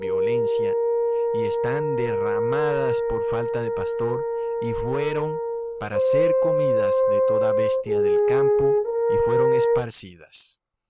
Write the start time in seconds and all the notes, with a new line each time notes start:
0.00 A#4
5.92 C5
7.86 G#4
8.84 A#4